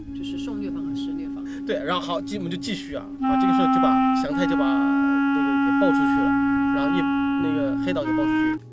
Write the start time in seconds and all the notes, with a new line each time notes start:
0.00 C#4
3.20 C4
4.28 C#4
8.01 D#4